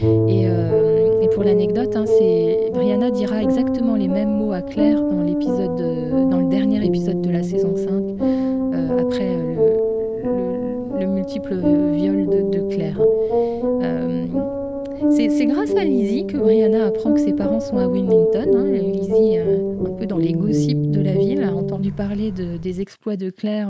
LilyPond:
\new Staff \with { instrumentName = "tuba" } { \time 4/4 \tempo 4 = 88 a,4 a4 gis4 a4 | b4 c'4 cis'4 d'4 | b4 c'4 f4 g4 | c'4 b4 a4 b4 |
cis'4 d'4 g4 a8 ais8 | b4 cis'4 d'4 g4 | a4 d'8 cis'8 b8 a8 g4 | a8 g8 fis8 e8 d4 g4 | }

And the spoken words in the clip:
Et, et pour l'anecdote, hein, c'est Brianna dira exactement les mêmes mots à Claire dans l'épisode, dans le dernier épisode de la saison 5. après le, le, multiple viol de, de Claire. C'est grâce à Lizzie que Brianna apprend que ses parents sont à Wilmington. Hein. Lizzie, un peu dans les gossips de la ville, a entendu parler des exploits de Claire,